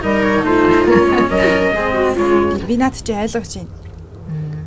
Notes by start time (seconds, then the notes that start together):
0.00 G3 D#4 A#4 D#5
0.22 C#5
0.43 A3 F4 C5
0.85 A#3 C#4 C#5
1.06 G#3
1.29 F#3 A#4 D#5
1.73 G#3 C4 G#4
1.94 F#4
2.14 C#3 G#3 F4 C#5